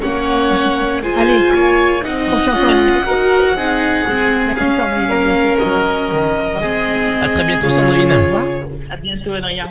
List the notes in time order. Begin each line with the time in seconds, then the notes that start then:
0.00 A#3 C#4 C#5 F#5
1.01 G#3 F4 C5 G#5
1.53 A#3 C#5
2.01 C4 D#4 D#5 F#5
2.52 C#4 F4
3.06 D#4 F#4 A#4
3.54 C4 D#4 G#4
4.07 G#3 C4
4.55 C#4 F5
5.08 A#3 A#4
5.58 F#3 D#5
6.11 D#3
6.60 G#3 C4 G#4
7.61 C#3 F4 C#5